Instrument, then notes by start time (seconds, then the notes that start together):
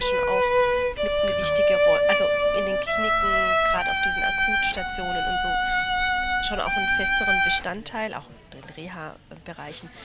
violin
0.00 B4
0.97 D5
2.86 E5
3.78 G5
4.76 F#5
6.65 G5